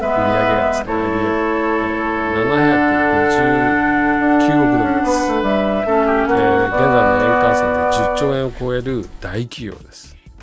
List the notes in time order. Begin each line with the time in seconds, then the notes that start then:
0.00 G#3 B3 B4 E5
0.86 A3 E4 A4 C#5
2.50 D3 D4 F#5
4.19 D4
4.81 C#4
5.03 B3 B4
5.28 A3
5.42 G3 E5
5.85 A3 C#4 A4
6.06 G4
6.26 A#3 F#4 F#5
6.70 B3 D5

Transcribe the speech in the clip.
売り上げがですね IBM、えー、759億ドルです、えー、現在の円換算で10兆円を超える大企業です。